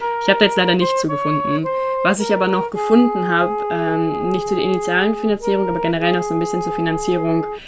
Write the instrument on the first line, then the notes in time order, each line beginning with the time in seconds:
saxophone
0.00 A#4
0.78 C5
1.06 C#5
1.62 C5
2.17 A#4
2.71 G#4
5.40 A#4
5.96 G#4